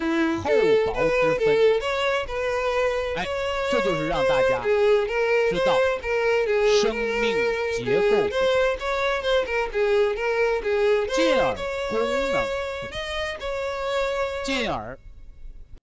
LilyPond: \new Staff \with { instrumentName = "violin" } { \time 4/4 \tempo 4 = 130 e'4 a'4 b'4 a'4 | cis''4 b'2 cis''4~ | cis''4 c''4 gis'4 ais'4 | c''4 ais'4 gis'4 ais'4~ |
ais'4 gis'4 c''4 cis''4 | c''8 ais'8 gis'4 ais'4 gis'4 | c''4 cis''2. | dis''4 cis''2. | }